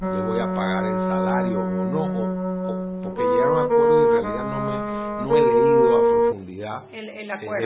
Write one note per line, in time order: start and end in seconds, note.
0.00 3.15 F#3
3.15 3.68 B3
3.68 4.21 A#3
4.22 5.27 G#3
5.27 6.33 A#3